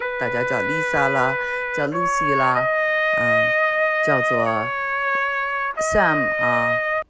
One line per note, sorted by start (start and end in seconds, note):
0.00 1.91 B4
1.91 2.54 C#5
2.54 4.45 D#5
4.45 5.73 C#5
5.76 7.02 D#5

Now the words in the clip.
大家叫 Lisa 啦，叫 Lucy 啦，嗯，叫做 Sam 啊